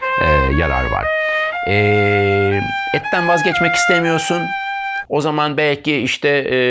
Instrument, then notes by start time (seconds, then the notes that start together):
trumpet
0.01 C5
0.50 C#5
1.01 D#5
1.52 F5
2.51 G5
3.03 G#5
3.52 F5
4.03 G5